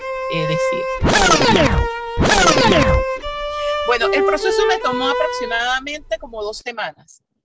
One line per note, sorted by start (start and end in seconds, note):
0.00 1.00 C5
1.01 2.39 A#4
2.39 3.19 C5
3.22 4.00 D5
4.00 4.40 G4
4.40 4.80 A4
4.80 5.60 B4